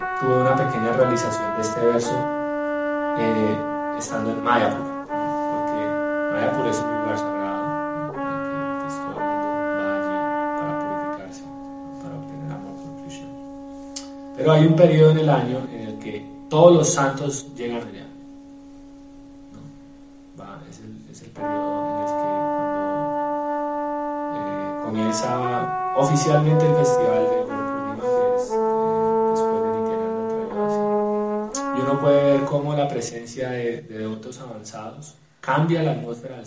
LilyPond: \new Staff \with { instrumentName = "trombone" } { \time 4/4 \tempo 4 = 59 fis'4 e'4 d'2 | cis'4 d'2. | cis'4 d'2 cis'4~ | cis'1~ |
cis'1~ | cis'4 d'2.~ | d'8 e'8 fis'4 b4 cis'8 b8 | a2 gis4 cis'4 | }